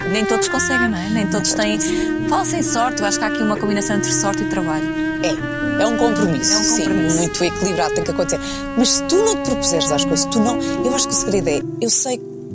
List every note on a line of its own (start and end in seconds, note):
0.00 0.45 G4
0.46 0.88 F4
0.88 2.65 D#4
2.65 3.55 D4
3.59 5.38 D#4
5.39 6.28 D4
6.28 7.17 D#4
7.18 8.06 G#4
8.06 11.61 C#4